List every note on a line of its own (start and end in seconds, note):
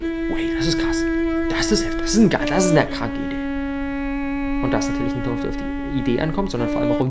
0.01 2.38 E4
2.38 2.86 D4
2.87 6.56 C#4
6.58 7.02 D4